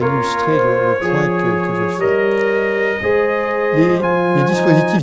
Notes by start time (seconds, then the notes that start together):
0.00 A#3 F4 A#4 C#5
0.50 C5
0.99 F3 G#4 C#5
1.97 G3 A#4 D#5
3.01 G#3 G#4 C5
4.01 F3 F4 G#5
4.51 D#4